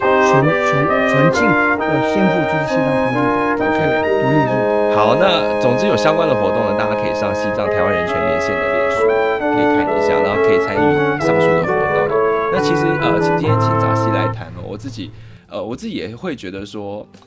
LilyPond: <<
  \new Staff \with { instrumentName = "trumpet" } { \time 4/4 \tempo 4 = 134 c''4 d''4 dis''4 f''4 | g''2 gis''2 | g''4 ais''4 gis''2~ | gis''1~ |
gis''4 dis''4 e''2~ | e''16 g''8. fis''4 e''2 | fis''4 e''4 d''4 cis''4 | b'2 a'2 | }
  \new Staff \with { instrumentName = "horn" } { \time 4/4 g'4 d''4. c''8 ais'4~ | ais'2 c''4 ais'4~ | ais'2 c''2~ | c''1~ |
c''2 cis''2~ | cis''4 a'4 b'4 a'4~ | a'4 gis'4 a'8 b'8 cis''8 a'8~ | a'4 gis'4 e'2 | }
  \new Staff \with { instrumentName = "trombone" } { \time 4/4 dis'4 g'2 f'4 | dis'2. f'4 | dis'1~ | dis'1~ |
dis'4 gis'2. | e'4 d'2 cis'4 | d'8 cis'8 b4 fis'4 e'4 | fis'4 e'8 d'8 c'2 | }
  \new Staff \with { instrumentName = "tuba" } { \time 4/4 c'4 b4 c'4 d'4 | dis'4 cis'4 c'4 d'4 | dis'4 g4 gis2~ | gis1~ |
gis2 cis'2 | a4 d'4 gis4 a4 | d4 e4 fis8 gis8 a4 | d4 e4 a,2 | }
>>